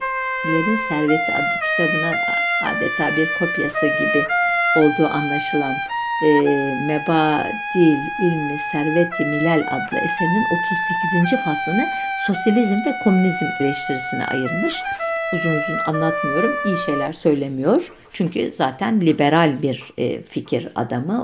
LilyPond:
\new Staff \with { instrumentName = "trumpet" } { \time 4/4 \tempo 4 = 112 c''2 f''4 dis''4 | f''4 d''2 dis''4 | f''4 g''2 ais''4 | gis''1~ |
gis''4 e''4 fis''8 gis''8 a''4~ | a''4 g''2 fis''4~ | fis''2. e''8 fis''16 g''16 | e''4.~ e''16 d''2~ d''16 | }